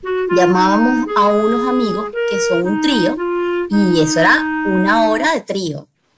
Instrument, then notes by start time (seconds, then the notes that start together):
clarinet
0.03 F#4
0.28 F4
0.54 D#4
1.06 G#4
2.12 A#4
2.63 D#4
3.16 F4
3.69 D#4